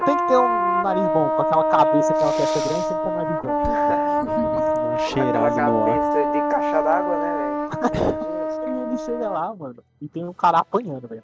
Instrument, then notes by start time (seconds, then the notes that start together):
trombone
0.00 F4
0.86 D#4
3.43 D4
4.25 D#4
5.14 D4
7.71 D#4